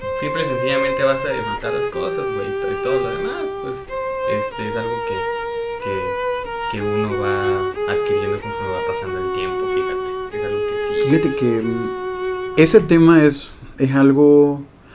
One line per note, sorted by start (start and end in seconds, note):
0.00 1.28 C5
1.28 1.60 A#4
1.63 1.93 G#4
1.93 3.86 G4
3.88 4.51 C5
4.51 5.79 A#4
5.79 6.44 B4
6.44 6.76 A#4
6.79 7.10 G#4
7.10 7.74 F#4
7.74 8.39 G#4
8.41 9.05 A#4
9.05 10.31 F#4
10.31 11.60 G#4
11.62 12.91 F#4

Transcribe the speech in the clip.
simple y sencillamente vas a disfrutar las cosas, güey. Y todo lo demás, pues, este es algo que, que, que uno va adquiriendo conforme va pasando el tiempo, fíjate. Es algo que sí. Fíjate que mm, ese tema es, es algo